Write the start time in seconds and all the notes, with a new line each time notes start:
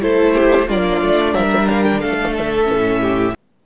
0.00 A3 E4 A4 C5
0.34 G4
0.67 A#3 D4 F4 D5
1.01 A3
1.34 G3 A#4 E5
1.68 F5
1.83 G5
2.00 A3 A4 F5
2.37 E5
2.63 A2 C#4
3.01 G4